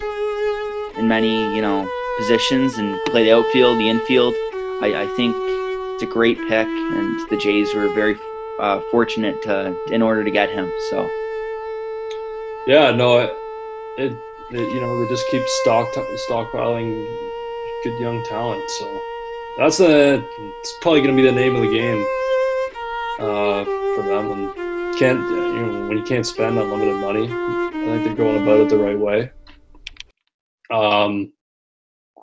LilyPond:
\new Staff \with { instrumentName = "violin" } { \time 4/4 \tempo 4 = 66 gis'4 a'4 b'4 a'4~ | a'4 fis'2 e'4 | gis'4 a'2.~ | a'1 |
c''2 ais'2~ | ais'2. g'4 | c''4 ais'8 gis'8 g'4 f'4~ | f'4 g'4 f'8 dis'8 d'4 | }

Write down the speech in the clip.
in many you know positions and play the outfield, the infield. I, I think it's a great pick, and the Jays were very uh, fortunate to in order to get him. So yeah, no, it, it, it you know they just keep stock stockpiling good young talent. So that's the it's probably going to be the name of the game uh, for them. And can't you know when you can't spend unlimited money, I think they're going about it the right way. Um,